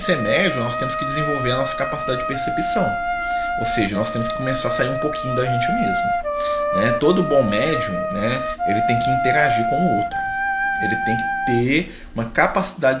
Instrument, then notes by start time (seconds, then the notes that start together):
flute
0.00 D#5
2.32 F5
3.91 D#5
5.44 F5
6.23 D5
7.01 D#5
8.57 F5
10.10 G5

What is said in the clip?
ser médium, nós temos que desenvolver a nossa capacidade de percepção. Ou seja, nós temos que começar a sair um pouquinho da gente mesmo. Né? Todo bom médium, né, ele tem que interagir com o outro. Ele tem que ter uma capacidade